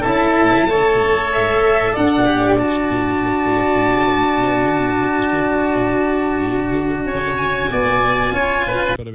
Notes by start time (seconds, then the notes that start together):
0.00 C#4 E4 A4 A5
0.65 A3 A4 C#5
1.33 E5
1.92 D4 D5 F#5
2.25 G4
2.58 F#4 A5
7.05 C#4 C#5
7.36 G#5
7.71 B3 D5
8.32 C#4 F4 C#5
8.66 B4